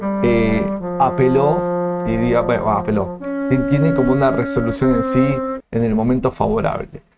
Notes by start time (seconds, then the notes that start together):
0.00 G3
0.79 F3
3.19 C#4
4.79 C4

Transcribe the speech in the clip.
eh, apeló, y diga, bueno, apeló, Tien- tiene como una resolución en sí en el momento favorable.